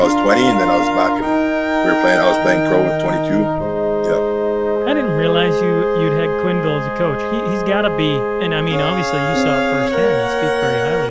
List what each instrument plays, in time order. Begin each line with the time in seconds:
0.00 tuba D4, trombone F4, violin A#4 F5
1.20 trombone D#4, tuba D#4, violin G5
2.39 tuba D#3
3.59 tuba G#3, violin C5 D#5
4.80 trombone G#4
8.69 tuba C#4, violin C#5 F5
9.34 tuba C4
9.90 tuba A#3, trombone A#4, violin F#5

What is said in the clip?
I was 20, and then I was back and we were playing. I was playing pro at 22. Yeah. I didn't realize you you'd had Quenneville as a coach. He he's got to be, and I mean, obviously you saw it firsthand. You speak very highly